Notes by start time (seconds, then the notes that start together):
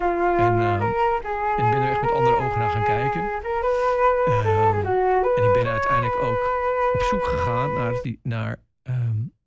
0.00 F4
0.79 A#4
1.24 G#4
2.03 A#4
2.39 G#4
3.43 A#4
3.62 B4
4.44 A4
4.72 G#4
4.83 F#4
5.23 B4
5.64 C#5
6.02 B4